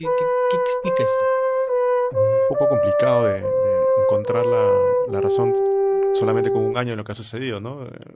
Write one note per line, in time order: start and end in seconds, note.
0.03 0.83 B4
0.83 1.67 C5
1.68 2.10 B4
2.13 2.54 C5
2.54 3.38 D5
3.41 4.23 C5
4.23 5.08 B4
5.08 6.77 G4